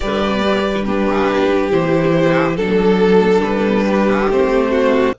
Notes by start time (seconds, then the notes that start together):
0.00 G3 G4 B4 D5
0.84 D4 G4 B4
1.71 E3 E4 C5
2.56 F#3 D4 A4
3.41 G3 B4
3.87 G4
4.29 A3 C4 C5
4.71 F#4